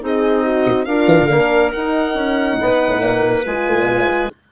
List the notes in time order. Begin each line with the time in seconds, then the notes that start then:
0.00 C4 D#4 G#4 D#5
0.43 F#4
0.84 D4 F4 A#4 F5
1.30 A#3 D4
1.72 D#4 F#5
2.14 C#4
2.60 B3 B4
3.01 A#3
3.45 G#3 F4 G#5